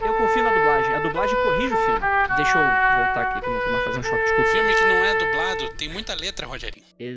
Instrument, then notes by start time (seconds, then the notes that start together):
oboe
0.00 A4
1.14 B4
1.70 A4
2.01 G4
2.28 F#4
3.42 B4
4.03 A4